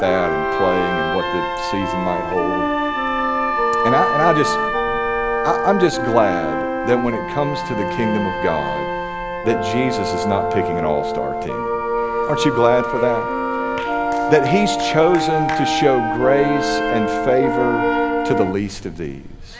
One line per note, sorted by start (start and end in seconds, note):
0.00 1.17 E4
0.00 1.19 G4
0.00 2.35 C5
0.00 1.18 G5
1.17 1.76 F4
1.17 5.89 F4
1.17 4.71 A5
1.79 2.37 E4
2.35 2.94 D4
2.35 5.88 D5
2.94 3.53 C4
3.55 4.13 A#3
4.13 4.71 A3
4.71 5.88 A#3
4.71 7.07 G5
5.89 7.08 C4
5.89 7.06 E4
5.89 11.48 C5
7.06 9.42 F3
7.06 14.99 F4
7.06 9.43 A5
9.42 11.48 A3
9.42 11.47 F5
11.47 13.25 A#3
11.47 16.18 A#4
11.47 13.82 D5
13.25 13.84 C4
13.84 15.01 D4
13.84 15.00 F5
14.99 17.35 D#4
14.99 16.17 D#4
14.99 16.17 G5
16.17 17.35 A3
16.17 17.37 C5
16.17 18.56 F5
17.35 18.53 A#3
17.35 18.57 D4
17.35 18.57 A#4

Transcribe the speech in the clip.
that and playing and what the season might hold. And I, and I just, I, I'm just glad that when it comes to the kingdom of God, that Jesus is not picking an all star team. Aren't you glad for that? That he's chosen to show grace and favor to the least of these,